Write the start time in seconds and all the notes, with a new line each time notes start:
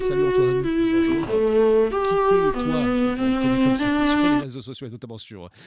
0.00 F#4
0.63 E4
1.28 A3
1.91 G4
2.53 B3
3.16 C4
3.78 D4